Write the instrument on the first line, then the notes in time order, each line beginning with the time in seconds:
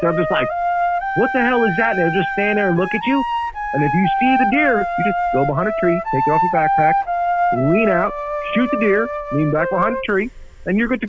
flute
0.00 D#5
0.49 F5
0.99 G5
2.75 G#5
3.00 A#5
3.54 G#5
4.03 G5
4.51 F5
5.53 E5
6.04 A5
6.53 G5
7.05 F5
7.55 E5
8.05 D5
9.57 C5